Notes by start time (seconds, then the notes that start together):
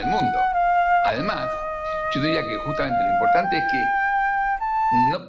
0.00 F#5
0.53 F5
1.14 D#5
2.87 F5
3.42 G5
4.59 A5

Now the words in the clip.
el mundo. Además, yo diría que justamente lo importante es que no